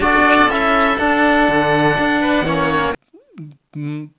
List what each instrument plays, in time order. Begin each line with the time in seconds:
0.00 cello D4, trombone F#4, oboe A4 D5
0.48 cello C#4, trombone E4, oboe E5
0.97 trombone D4, cello D4, oboe F#5
1.48 cello D3
1.98 cello D4
2.21 oboe B4
2.45 cello A#3, trombone C#4, oboe C#5